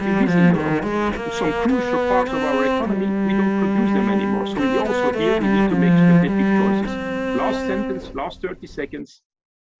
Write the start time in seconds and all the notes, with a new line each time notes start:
0.00 G3
0.26 F3
0.55 D#3
0.83 G#3
1.16 A#3
1.69 B3
2.26 C4
2.84 G3
4.58 C4
4.86 B3
5.14 A3
5.41 G3
5.69 F3
6.26 G3
6.85 C4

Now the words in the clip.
we miss in Europe some crucial parts of our economy, we don't produce them anymore. So we also here, we need to make strategic choices. Last sentence, last 30 seconds.